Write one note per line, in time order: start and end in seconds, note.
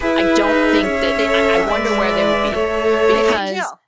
0.00 0.42 E4
0.00 1.26 G#4
0.00 0.82 B4
0.00 3.38 E5
0.42 0.84 D#4
0.82 1.68 C#4
0.82 1.66 C#5
1.26 1.68 A4
1.68 2.52 G#3
1.68 2.52 B4
1.68 2.53 D5
2.52 3.38 A3
2.52 3.37 A4
2.52 3.38 C#5